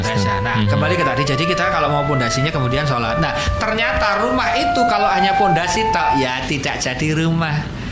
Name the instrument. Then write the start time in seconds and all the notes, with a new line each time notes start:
flute
0.01 B4
0.66 C5
1.26 D5
1.88 E5
2.51 D5
3.77 D#5
4.41 F5
4.97 G5
5.64 A5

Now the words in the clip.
biasa. Nah, hmm. kembali ke tadi. Jadi kita kalau mau pondasinya kemudian sholat. Nah, ternyata rumah itu kalau hanya pondasi tak ya tidak jadi rumah.